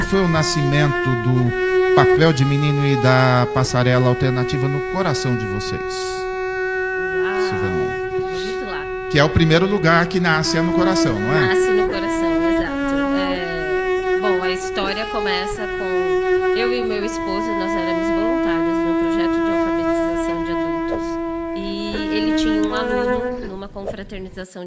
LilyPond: \new Staff \with { instrumentName = "cello" } { \time 4/4 \tempo 4 = 82 f'2 fis'4 gis'4~ | gis'4 fis'2.~ | fis'1~ | fis'2~ fis'16 e'4 fis'8.~ |
fis'16 e'4 cis'4 fis'4.~ fis'16~ | fis'16 gis'4 fis'2 e'8.~ | e'1~ | e'2 dis'4 b4 | }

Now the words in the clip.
foi o nascimento do papel de menino e da passarela alternativa no coração de vocês? Uau! Silvaninha. Vamos lá. Que é o primeiro lugar que nasce no coração, não é? Nasce no coração, exato. É, bom, a história começa com eu e meu esposo, nós éramos voluntários num projeto de alfabetização de adultos e ele tinha um aluno numa confraternização